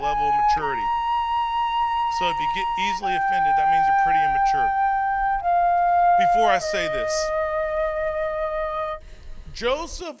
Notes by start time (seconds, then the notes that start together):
0.00 G#5
0.61 A#5
3.01 G5
5.41 F5
6.59 D#5